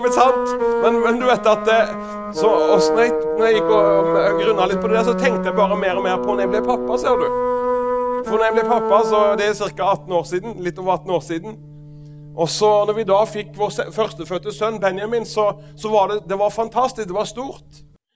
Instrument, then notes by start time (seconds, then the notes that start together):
bassoon
0.04 B3
0.58 A#3
1.18 G#3
2.34 D#3
3.50 E3
4.70 F#3
5.88 B2
7.05 B3
8.25 A3
9.41 D3